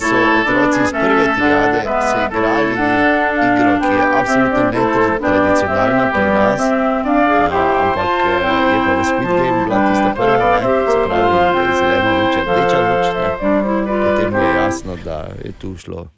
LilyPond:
<<
  \new Staff \with { instrumentName = "flute" } { \time 4/4 \tempo 4 = 130 cis''4 d''4 e''4 fis''4 | e''4 cis''4 fis''4~ fis''16 f''8.~ | f''16 g''4 e''8 d''8 c''4 d''8.~ | d''16 e''4 d''4 e''4 f''8.~ |
f''16 g''4 a''4 g''4.~ g''16 | a''4 g''4 f''4 e''4 | f''4 g''2 f''4~ | f''8 e''8 d''8 c''8 d''4 c''4 | }
  \new Staff \with { instrumentName = "oboe" } { \time 4/4 a'4. gis'8 a'2 | b'4 a'2.~ | a'16 g'2 a'4 g'8.~ | g'2.~ g'16 d''8.~ |
d''16 c''2.~ c''8.~ | c''4 b'4 c''8 d''8 c''4~ | c''1~ | c''2 b'4 g'4 | }
  \new Staff \with { instrumentName = "clarinet" } { \time 4/4 e'4 d'4 cis'4 d'4 | b4 e'4 d'2~ | d'4~ d'16 c'8 d'8 e'4 d'8.~ | d'16 c'4 g4 c'4. gis'16~ |
gis'16 g'4 f'4 e'4.~ e'16 | f'8 e'8 d'4 a'4 g'4 | f'2 e'4 a'4~ | a'4 d'8 e'8 f'4 e'4 | }
  \new Staff \with { instrumentName = "bassoon" } { \time 4/4 a4 b4 a4 d4 | gis4 a4 d'2~ | d'16 b4 c'4 a4 b8.~ | b16 c'4 b4 c'4 d'8.~ |
d'16 e'4 f'4 c'4.~ c'16 | f4 g4 a8 b8 c'8 ais8 | a8 f8 c'2 f4~ | f4 g2 c4 | }
>>